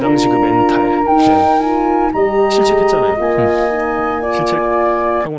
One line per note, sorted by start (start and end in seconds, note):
0.00 1.07 D4
0.00 1.05 F4
0.00 2.11 A#4
0.00 1.06 A#5
1.05 1.57 D#4
1.05 2.13 D#4
1.05 1.59 G5
1.59 2.12 F4
1.59 2.12 G#5
2.12 2.66 G3
2.12 3.16 G4
2.12 4.22 D#5
2.12 3.17 A#5
2.66 3.18 G#3
3.16 5.27 A#3
3.16 3.69 F4
3.16 5.27 G#5
3.69 4.21 D#4
4.21 5.26 F4
4.21 5.27 D5